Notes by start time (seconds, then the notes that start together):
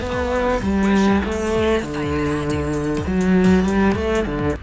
0.00 B3
0.61 G3
1.24 A3
1.82 D3
3.06 F#3
3.65 G3
3.95 A3
4.25 D3